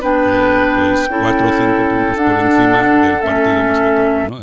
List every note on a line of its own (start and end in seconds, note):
0.00 1.08 B3
0.00 1.08 D4
0.00 1.07 B4
0.00 2.17 G5
1.08 2.15 C#4
1.08 2.16 E4
1.08 4.29 A4
2.15 3.22 D4
2.15 3.23 D4
2.15 3.21 F#5
3.21 4.29 A3
3.21 4.29 C#4
3.21 4.29 E5